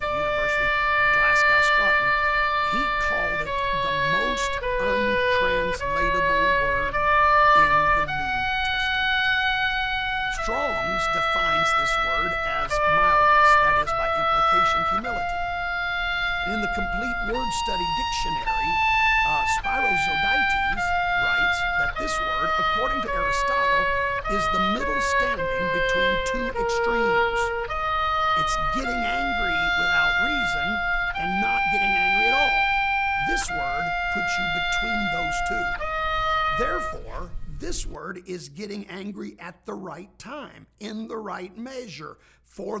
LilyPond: \new Staff \with { instrumentName = "oboe" } { \time 4/4 \tempo 4 = 52 d''2. cis''4 | b'4 cis''4 d''4 fis''4~ | fis''4 e''2 d''4 | e''4 f''2 ais''4 |
a''4 g''4 f''4 dis''4 | cis''4 dis''8 cis''8 c''4 ais'4 | dis''4 f''2 g''4~ | g''4 f''2 dis''4 | }